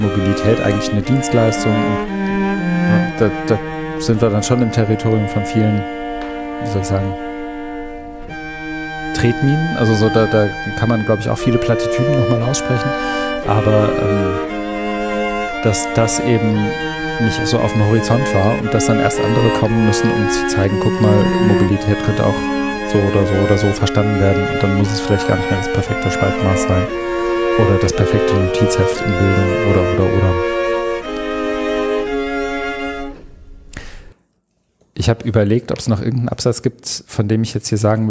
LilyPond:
<<
  \new Staff \with { instrumentName = "violin" } { \time 4/4 \tempo 4 = 58 dis''4 f''4 g''2 | f''1 | g''2. d''4 | g''4 dis''4 f''2 |
g''4 gis''4 f''8 ais''8 gis''4 | ais''4 gis''4. fis''8 f''4 | fis''4 f''8 dis''8 cis''4 dis''4 | f''8 dis''8 cis''4 dis''4 f''4 | }
  \new Staff \with { instrumentName = "violin" } { \time 4/4 g'4 ais'2.~ | ais'1~ | ais'1 | d''4 g'4 c''4 ais'4~ |
ais'4 c''4 gis'4 cis''4~ | cis''2 c''4 gis'4 | ais'4 c''4 ais'4 a'8 ais'8 | c''4 ais'4 gis'2 | }
  \new Staff \with { instrumentName = "viola" } { \time 4/4 dis'4 d'4 dis'2 | d'1 | dis'2. f'4 | d'4 dis'2 d'4 |
dis'2 cis'8 dis'8 f'4 | fis'8 f'8 dis'8 cis'8 dis'4 cis'4~ | cis'4 c'4 f'4 fis'4 | f'2 dis'4 cis'4 | }
  \new Staff \with { instrumentName = "cello" } { \time 4/4 c'4 ais8 gis8 g8 f8 dis4 | ais1 | dis2. ais4 | b4 c'8 ais8 gis4 ais4 |
dis4 gis4 cis'8 c'8 ais8 cis'8 | fis4 gis2 cis'4 | ais4 a4 ais4 c'8 ais8 | a4 ais4 c'4 cis'4 | }
>>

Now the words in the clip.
Mobilität eigentlich eine Dienstleistung und ja. da, da sind wir dann schon im Territorium von vielen, wie soll ich sagen, Tretminen. Also so, da, da kann man, glaube ich, auch viele Plattitüden nochmal aussprechen. Aber ähm, dass das eben nicht so auf dem Horizont war und dass dann erst andere kommen müssen, um zu zeigen, guck mal, Mobilität könnte auch so oder so oder so verstanden werden und dann muss es vielleicht gar nicht mehr das perfekte Spaltmaß sein oder das perfekte Notizheft in Bildung oder oder oder. Ich habe überlegt, ob es noch irgendeinen Absatz gibt, von dem ich jetzt hier sagen